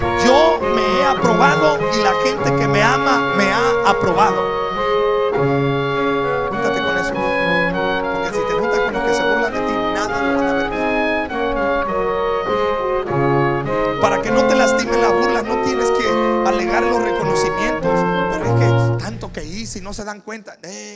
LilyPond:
<<
  \new Staff \with { instrumentName = "oboe" } { \time 4/4 \tempo 4 = 101 cis''4 dis''4 f''4 dis''4 | f''2. dis''4~ | dis''4 f''2 fis''4 | gis''4 fis''8 f''8 dis''8 f''8 fis''4 |
dis''4 f''8 fis''8 gis''4 fis''8 f''8 | dis''2 cis''4 dis''4 | f''4 cis''4 dis''2 | cis''8 c''8 cis''4 c''4 ais'4 | }
  \new Staff \with { instrumentName = "saxophone" } { \time 4/4 ais'4 c''4 cis''4 c''4 | cis''1 | c''4 cis''2. | b'4 ais'4 b'4 ais'4 |
gis'2. cis''4~ | cis''4 c''4 gis'4 c''8 ais'8 | c''4 ais'4 a'8 ais'8 c''4 | ais'2 a'4 f'4 | }
  \new Staff \with { instrumentName = "horn" } { \time 4/4 f'4 fis'4 gis'2~ | gis'2 ais'2 | gis'2. cis'4~ | cis'2 gis'4 cis'4 |
dis'4 cis'4 dis'4 cis'4 | ais'4 gis'8 fis'8 f'4 dis'8 cis'8 | c'4 f'4 fis'4 f'4~ | f'4 fis'8 dis'8 c'8 cis'16 dis'16 cis'4 | }
  \new Staff \with { instrumentName = "double bass" } { \time 4/4 ais4 gis8 fis8 f8 dis8 gis4 | cis4 cis'8 c'8 ais8 gis8 fis4 | gis4 cis4 cis'8 b8 ais8 gis8 | fis8 f8 fis4 gis4 ais4 |
c'4 cis'4 c'4 ais8 gis8 | fis4 gis4 cis4 gis4 | a4 ais4 c'8 ais8 a4 | ais4 dis4 f4 ais,4 | }
>>